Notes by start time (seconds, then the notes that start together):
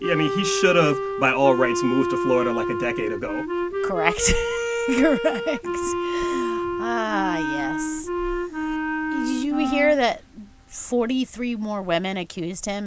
0.00 G4
1.41 F4
3.23 D#4
3.46 F4
3.70 G4
3.92 G#4
4.17 A#4
5.63 F4
7.06 D#4
8.03 F4
8.49 D#4
9.47 C4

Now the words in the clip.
I mean, he should have, by all rights, moved to Florida like a decade ago. correct, correct. Ah, yes. Did you hear that forty-three more women accused him?